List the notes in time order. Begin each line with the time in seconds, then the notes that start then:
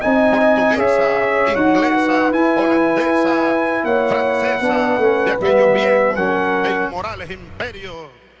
0.00 C4 D#4 D#5 G#5
0.75 C#4 G#4 C#5 E5
1.54 D#4 F#4 F#5
1.92 B4
2.31 E4 G#5
3.83 A#3 C#5 F#5
4.60 B3 D4 B4
4.97 A3 C#4
5.38 G3 B3 E5
6.15 F#3 C#4 A#4 F#5